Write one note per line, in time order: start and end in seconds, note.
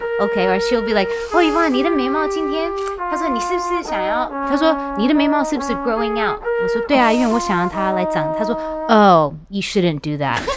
0.00 1.29 A#4
1.30 1.71 G#4
1.71 2.98 G4
2.98 3.83 F4
3.87 4.29 D#4
4.29 5.12 C#4
5.12 5.55 D#4
5.57 5.96 C#4
5.96 6.38 G#4
6.44 6.86 A#4
6.90 7.30 D#4
7.30 7.72 F4
7.72 9.00 D#4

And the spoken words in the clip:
"Okay." Or she'll be like, "Oh, 伊凡，你的眉毛今天…… 他说你是不是想要？他说你的眉毛是不是 growing out？我说对啊，因为我想让它来长。他说：“Oh, you shouldn't do that.